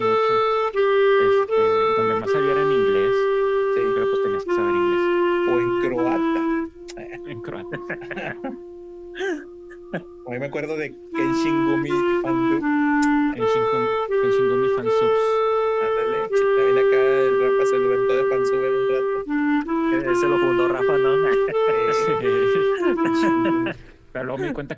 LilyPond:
\new Staff \with { instrumentName = "clarinet" } { \time 4/4 \tempo 4 = 81 a'4 g'4 a'4 g'4~ | g'2 f'2 | e'4 f'2.~ | f'2. e'4 |
f'8 e'8 d'4 a'4 g'4 | a'2 g'2~ | g'2 d'8 e'8 f'4 | g'4 a'4 g'8. f'16 e'4 | }